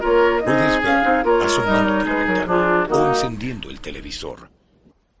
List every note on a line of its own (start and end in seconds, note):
0.00 0.44 A#3
0.00 0.41 F4
0.00 0.41 A#4
0.00 0.39 C#5
0.39 0.82 C4
0.39 0.82 D#4
0.39 0.80 D#5
0.46 1.24 G#4
0.82 1.02 C#4
0.82 1.26 F5
1.02 1.24 C4
1.02 1.22 D#4
1.22 1.42 A#3
1.22 1.63 F4
1.22 2.05 A#4
1.22 1.65 C#5
1.42 1.63 G#3
1.64 2.05 G3
1.64 2.46 D#4
1.64 1.85 D#5
1.85 2.05 C#5
2.05 2.26 G#3
2.05 2.46 G#4
2.05 2.26 B4
2.26 2.46 F#3
2.26 2.46 A#4
2.46 2.86 F3
2.46 2.88 D4
2.46 2.87 F4
2.46 2.87 G#4
2.86 3.27 D#3
2.86 3.28 A#3
2.86 3.31 D#4
2.86 3.27 F#4